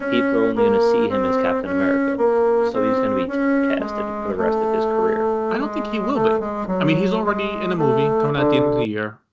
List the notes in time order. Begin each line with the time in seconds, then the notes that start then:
0.00 C#4
0.55 A#3
1.09 C4
1.64 C#4
2.17 A#3
2.73 C4
3.27 C#4
3.78 G#3
4.37 A3
5.59 G#3
6.14 A3
6.39 G#3
6.66 F#3
7.23 G#3
7.77 A3
8.35 D3